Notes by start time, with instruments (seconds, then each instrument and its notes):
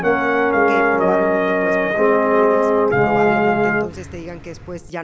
0.00 tuba A#3, trombone C#4, horn A#4, trumpet F#5
0.52 tuba G#3, trumpet F5
0.99 tuba F#3, trumpet D#5
1.95 tuba G#3, trombone C4, horn G#4
2.90 tuba C#3, trombone G#3, trumpet F5